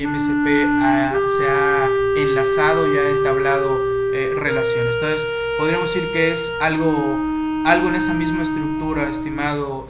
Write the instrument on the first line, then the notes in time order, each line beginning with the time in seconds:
clarinet
0.00 D4
1.10 G4
4.45 A#4
6.69 D#4